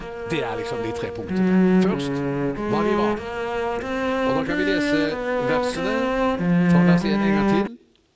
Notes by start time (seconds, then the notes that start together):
0.00 A#3
1.29 F#3
1.91 C#3
2.56 G#3
3.17 A#3
3.81 C4
4.47 D4
5.09 B3
5.75 C4
6.38 F3
7.01 G3